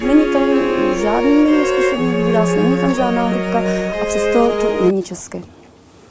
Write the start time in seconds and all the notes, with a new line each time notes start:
0.00 C#4 F4 G#4 C#5
0.51 C4
0.96 A#3 A#4
1.47 F#4 C5
1.94 F3 G#4 C#5
2.92 F#3 A#4 D#5
3.91 G#3 G#4 C5
4.44 A#4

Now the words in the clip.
Není tam žádný nespisovný výraz, není tam žádná hrubka a přesto to není česky.